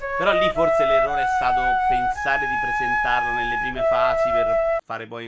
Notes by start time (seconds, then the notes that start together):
0.00 C#5
0.25 D#5
0.55 E5
1.06 F#5
2.14 G#5
3.75 E5